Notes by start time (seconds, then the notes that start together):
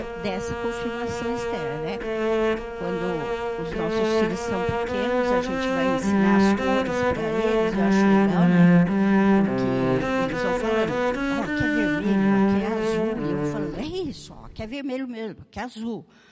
0.00 A#3
2.02 A3
2.57 A#3
3.73 A3
4.30 A#3
4.87 B3
5.44 C4
6.02 G3
6.58 C4
6.86 B3
7.15 A3
7.73 G3
8.29 F3
8.88 G3
9.46 C3
10.01 C4
10.32 B3
10.60 A3
10.88 B3
11.14 C#4
11.45 D4
12.03 G3
12.60 A3
13.16 D3